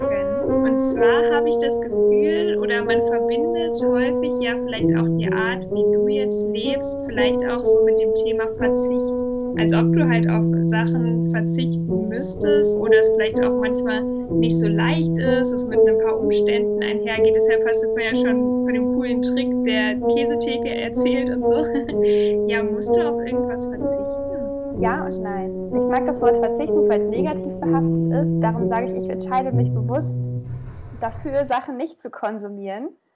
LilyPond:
\new Staff \with { instrumentName = "tuba" } { \time 4/4 \tempo 4 = 63 cis'8 c'8 ais4 gis4 ais4 | b4 e8 fis8 gis4 cis'8 b8 | a4 b4 e2~ | e8 fis8 gis8 a8 b4 e4 |
b8 a8 gis4 a4 b4~ | b4 ais4 b8 ais8 gis4 | ais8 b8 cis'4 fis4 b8 ais8 | gis8 fis8 e4 fis4 b,4 | }